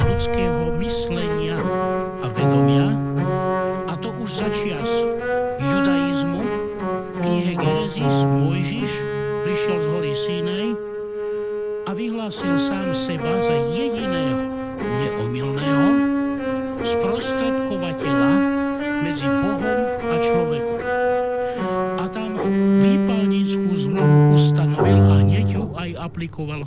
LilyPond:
\new Staff \with { instrumentName = "double bass" } { \time 4/4 \tempo 4 = 75 ais4. gis8 fis4 cis4 | fis4. gis8 ais8 b8 cis'4 | gis8 fis8 f8 dis8 cis4 gis4~ | gis2.~ gis8 cis'8 |
c'8 ais4 c'4 gis4 cis'8~ | cis'8 c'8 ais8 c'4 cis'4 d'8 | cis'8 b8 ais4 b4 fis4 | g2 d4 g,4 | }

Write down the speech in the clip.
ľudského myslenia a vedomia, a to už začias judaizmu, v knihe Genesis Mojžiš prišiel z hory Sinaj a vyhlásil sám seba za jediného neomilného sprostredkovateľa medzi Bohom a človekom. A tam výpalníckú zmluvu ustanovil a hneď ju aj aplikoval